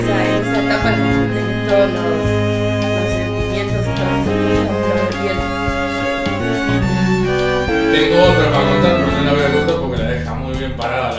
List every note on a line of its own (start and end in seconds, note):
0.00 0.43 C4
0.00 0.43 D#4
0.00 3.83 G#4
0.00 0.42 D#5
0.42 0.86 C#4
0.42 1.26 C#4
0.42 1.28 F5
0.86 1.28 C#3
1.26 3.83 G#3
1.26 3.81 C4
1.26 5.13 D#5
3.83 4.25 A#3
3.83 4.27 C#4
3.83 4.25 A#4
4.25 4.67 C4
4.25 4.68 D#4
4.25 4.68 G#4
4.67 5.09 G#3
4.67 6.38 G#4
4.67 5.11 C5
5.11 6.39 C#4
5.11 7.24 C#5
5.11 6.39 F5
6.39 6.62 A3
6.39 6.82 C#4
6.39 6.81 F#5
6.63 6.80 G#3
6.80 7.22 F#3
6.80 7.67 F#4
6.80 7.23 A5
7.23 7.68 B3
7.23 7.67 D5
7.23 8.08 G5
7.67 8.11 C#4
7.67 8.08 E4
7.67 8.49 A4
8.08 8.94 D4
8.08 8.54 D4
8.08 8.49 F#5
8.49 8.95 G3
8.49 8.92 B4
8.49 9.34 E5
8.94 9.38 A3
8.94 9.37 C#4
8.94 9.83 A4
9.36 9.81 D3
9.36 9.81 A3
9.36 9.79 F#5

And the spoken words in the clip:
esa, en esa etapa es como que tenés todos los, los sentimientos y todas esas cosas a flor de piel. sí. Tengo otra para contar, pero no la voy a contar porque la deja muy bien parada